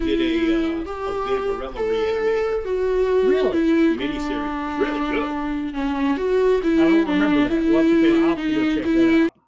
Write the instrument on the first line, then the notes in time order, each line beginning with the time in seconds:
viola
0.00 E4
0.85 G4
1.76 A4
2.64 F#4
3.52 E4
3.99 D4
5.73 C#4
6.17 F#4
6.63 E4
7.06 D4
7.49 E4
8.36 D#4
8.85 E4